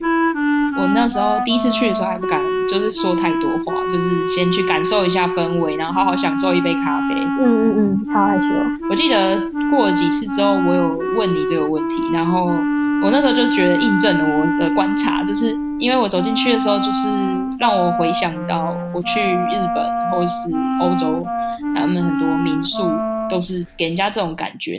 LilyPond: \new Staff \with { instrumentName = "clarinet" } { \time 4/4 \tempo 4 = 82 e'8 d'8 cis'8 b8 a4 fis'4 | e'4 fis'2. | cis'2. d'4 | e'4 d'4 cis'4 fis'4 |
e'4 d'2.~ | d'2 c'2 | ais4 f4 ais2 | c'4 ais8 d'8 cis'4 a4 | }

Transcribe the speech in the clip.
我那时候第一次去的时候还不敢，就是说太多话，就是先去感受一下氛围，然后好好享受一杯咖啡。嗯嗯嗯，超害羞。我记得过了几次之后，我有问你这个问题，然后。我那时候就觉得印证了我的观察，就是因为我走进去的时候，就是让我回想到我去日本或是欧洲，他们很多民宿都是给人家这种感觉。